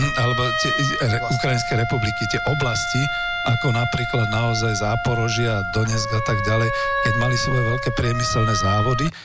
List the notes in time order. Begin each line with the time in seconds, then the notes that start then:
0.00 D#5
1.07 F5
5.89 C#5
8.03 D#5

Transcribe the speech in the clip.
alebo tie re, Ukrajinské republiky, tie oblasti, ako napríklad naozaj Záporožia, Donetsk a tak ďalej, keď mali svoje veľké priemyselné závody,